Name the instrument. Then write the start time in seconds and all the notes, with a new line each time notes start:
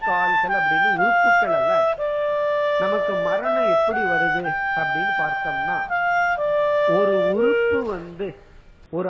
clarinet
0.00 A5
0.48 G5
0.97 F5
1.45 E5
1.97 D5
3.42 E5
3.92 F#5
4.42 G5
5.88 F5
6.37 D5
7.34 A#4